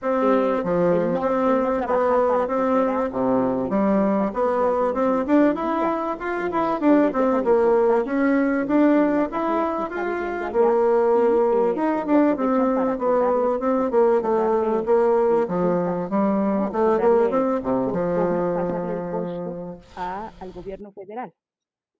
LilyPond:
\new Staff \with { instrumentName = "bassoon" } { \time 4/4 \tempo 4 = 97 c'4 f4 c'4 b4 | c'4 c4 g4 b4 | c'8 d'8 e'4 f'8 e'8 d'8 c'8 | ais4 cis'4 d'4 e'4 |
f'4 ais2 dis'8 d'8 | c'4 b4 c'8 ais8 a4 | ais4 f4 g4 a8 ais8 | c'8 c8 f2. | }